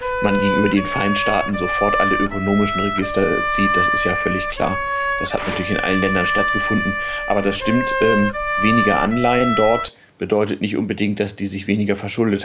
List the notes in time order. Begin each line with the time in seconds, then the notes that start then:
0.00 B4
0.75 C#5
1.53 D5
2.30 E5
3.01 D5
4.56 C#5
5.30 D5
7.59 C5
8.32 D5
9.10 E5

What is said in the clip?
man gegenüber den Feindstaaten sofort alle ökonomischen Register zieht. Das ist ja völlig klar. Das hat natürlich in allen Ländern stattgefunden. Aber das stimmt, ähm, weniger Anleihen dort bedeutet nicht unbedingt, dass die sich weniger verschuldet